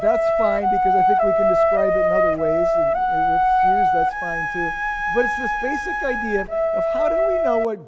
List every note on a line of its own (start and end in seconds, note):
0.00 0.59 E5
0.60 1.19 F#5
1.19 1.76 E5
1.76 2.35 D#5
2.37 2.94 E5
2.94 4.10 F#5
4.10 6.45 G#5
6.48 7.65 E5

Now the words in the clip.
that's fine because I think we can describe it in other ways. And if it's used, that's fine too. But it's this basic idea of, of how do we know what